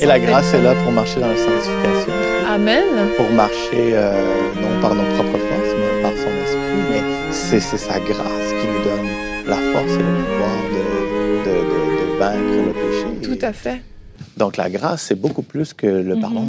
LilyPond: <<
  \new Staff \with { instrumentName = "violin" } { \time 4/4 \tempo 4 = 146 f''2. d''4 | dis''4 f''4 d''2~ | d''2 ais'4 dis''4~ | dis''4 c''2 f''4~ |
f''2. dis''4~ | dis''2 gis''4 f''4 | cis''2 b'2 | ais'2 gis'4 b'4 | }
  \new Staff \with { instrumentName = "violin" } { \time 4/4 c''2. ais'4~ | ais'4 c''4 ais'2~ | ais'2 f'4 ais'4~ | ais'4 gis'2.~ |
gis'2~ gis'8 ais'8 c''4~ | c''2. gis'4~ | gis'4 ais'4. g'8 gis'4 | g'2 dis'4 gis'4 | }
  \new Staff \with { instrumentName = "viola" } { \time 4/4 a'2. f'4 | g'4 f'2.~ | f'2 d'4 dis'4~ | dis'2. cis'4~ |
cis'2. dis'4~ | dis'2. cis'4~ | cis'8. c'16 ais8 dis'2~ dis'8~ | dis'2 b4 dis'4 | }
  \new Staff \with { instrumentName = "cello" } { \time 4/4 f2. ais8 gis8 | g4 a4 ais2~ | ais2~ ais8 gis8 fis4 | g4 gis4 gis,4 cis4~ |
cis4. dis8 f8 cis8 gis4~ | gis2. cis'4 | f4 g4 gis4 gis,4 | dis2 gis,4 gis4 | }
>>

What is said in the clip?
Et la grâce est là pour marcher dans la sanctification aussi. Amen. Pour marcher euh, non par nos propres forces, mais par son esprit. Mais c'est sa grâce qui nous donne la force et le pouvoir de, de, de vaincre le péché. Tout à fait. Donc la grâce, c'est beaucoup plus que le pardon mhm.